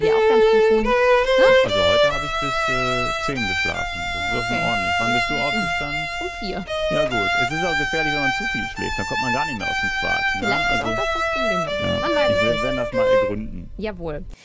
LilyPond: \new Staff \with { instrumentName = "violin" } { \time 4/4 \tempo 4 = 144 a'2 b'4 c''4 | d''4 e''2. | g''4 f''2.~ | f''1 |
dis''4 f''4 g''2~ | g''4 a''2 g''4~ | g''4 f''4 e''2 | d''2. c''4 | }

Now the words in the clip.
dir auch ganz gut tun. Also heute habe ich bis äh, 10 geschlafen. Das ist doch schon okay. ordentlich. Wann bist du aufgestanden? Um vier. Ja gut, es ist auch gefährlich, wenn man zu viel schläft, dann kommt man gar nicht mehr aus dem Quark. Ne? Vielleicht ist auch das das Problem bei dir. ja, Man weiß ich es will- nicht. werden das mal ergründen. Jawohl.